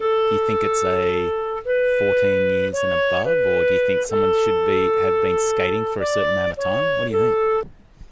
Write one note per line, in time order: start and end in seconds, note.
0.00 1.63 A4
1.64 2.72 B4
2.72 3.25 C#5
3.25 4.06 B4
4.09 5.98 A4
5.98 6.53 D5
6.56 7.10 C#5
7.10 7.63 A4